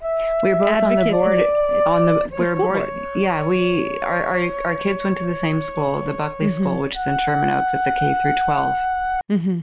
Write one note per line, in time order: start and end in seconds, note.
0.00 1.11 E5
1.11 2.26 D5
2.30 6.92 C#5
6.92 9.21 F#5